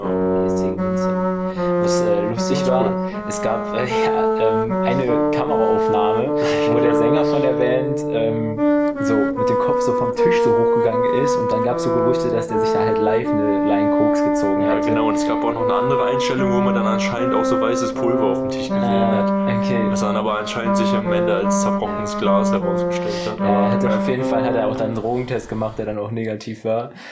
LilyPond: \new Staff \with { instrumentName = "bassoon" } { \time 4/4 \tempo 4 = 77 fis,4 fis4 f4 fis4 | gis4 a4 fis8 d8 a4 | d2. d'8 cis'8 | b4 ais4 b4 e4 |
a4 d'2. | b4 g4 c'4 c4 | g2 gis8 g8 f8 g8 | gis8 g8 f4 g4 c4 | }